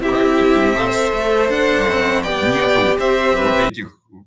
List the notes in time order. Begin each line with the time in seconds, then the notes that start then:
0.00 C4 E4 G4 E5
0.75 A4 C5
1.12 A3
1.49 D4 F#5
1.87 C4
2.22 B3 G4 D5 G5
2.98 C4 C5 E5
3.35 B4